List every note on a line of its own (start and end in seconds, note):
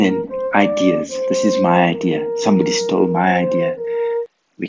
0.00 0.27 A#4
0.29 0.53 C5
0.53 1.06 D5
1.09 1.89 C5
1.90 3.24 A#4
3.25 3.76 C5
3.76 4.26 A#4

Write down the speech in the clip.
then ideas. This is my idea. Somebody stole my idea. We